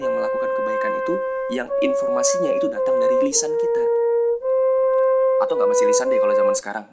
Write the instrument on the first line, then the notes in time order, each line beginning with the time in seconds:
horn
0.00 C5
1.67 C#5
2.75 C5
3.32 A#4
4.41 C5
5.48 B4
6.03 C5